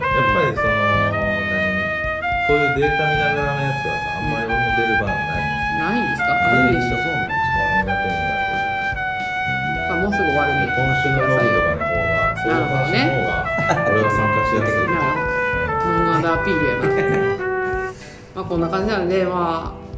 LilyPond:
\new Staff \with { instrumentName = "trumpet" } { \time 4/4 \tempo 4 = 107 c''4 d''4 dis''2 | f''4 g''4 gis''2 | g''4 gis''2 f''4 | fis''4 a''4 g''2 |
fis''2 g''4 fis''4 | d''4 e''4 fis''2 | e''8 d''8 c''4 d''8 c''8 b'4 | a'4 b'4 g'4 fis'4 | }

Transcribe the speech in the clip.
やっぱりその、何？こういうデータ見ながらのやつはさあんまり俺も出る番ない。の、ないんですか？あるでしょ、そうなんですか？苦手苦まあ、もうすぐ終わるんで。手今週のノブとかの方がそういう話の方が俺は参加しやすい なるほうどノンアダーアピールやな。まあこんな感じなのでまあ